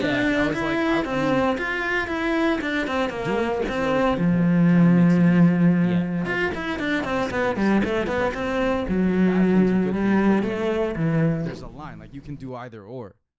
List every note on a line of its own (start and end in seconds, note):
0.00 0.52 D4
0.52 1.04 E4
1.04 1.57 C4
1.58 2.07 F4
2.07 2.59 E4
2.61 2.87 D4
2.87 3.09 C4
3.09 3.61 A#3
3.68 4.17 C4
4.17 6.25 F3
6.25 6.51 F4
6.55 6.78 E4
6.78 7.03 D4
7.03 7.29 C4
7.30 7.55 B3
7.55 7.81 G3
7.84 8.06 A3
8.06 8.32 B3
8.33 8.86 C4
8.88 9.92 F#3
9.92 10.42 G3
10.42 10.94 A3
10.96 11.48 E3